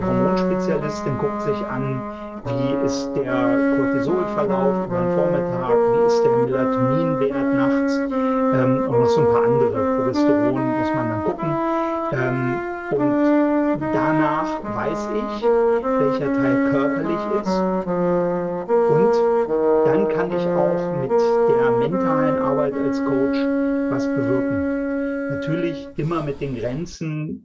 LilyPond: \new Staff \with { instrumentName = "bassoon" } { \time 4/4 \tempo 4 = 74 fis4 gis2 cis4 | cis'4 gis8 fis8 f4 ais4 | c'4 cis'4 c'4 ais4 | c'8 d'8 dis'4 e'4 f'4 |
d'4 dis'4 gis4 ais8 c'8 | cis'4 gis8 fis8 f4 ais4 | dis4 f4 ais4 c'4 | cis'1 | }